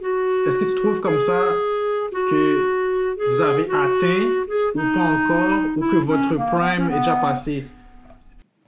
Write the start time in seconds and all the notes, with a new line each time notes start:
0.00 F#4
1.04 G#4
2.11 F#4
3.16 G#4
3.66 F#4
4.47 G#4
4.74 D#4
5.77 E4
6.06 C#4
6.36 A#3
6.60 B3
6.76 C#4
6.88 B3